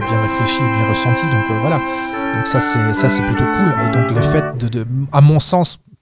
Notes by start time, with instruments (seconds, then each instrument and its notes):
0.00 double bass C4, clarinet E4, trumpet C5 G5
2.12 double bass C#4, trumpet A4
2.50 double bass D4, clarinet D4, trumpet F#5
2.95 double bass G3, trumpet B4 E5
3.14 trumpet F#5
3.22 trumpet G5
3.33 double bass A3, trumpet A4 F#5
3.73 double bass A2, clarinet C#4, trumpet E5
3.92 trumpet G4
4.13 double bass D3, clarinet A3, trumpet F#4 D5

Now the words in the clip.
bien réfléchi et bien ressenti. Donc euh, voilà. Donc ça, c'est ça, c'est plutôt cool. Et donc les faits de, de, à mon sens,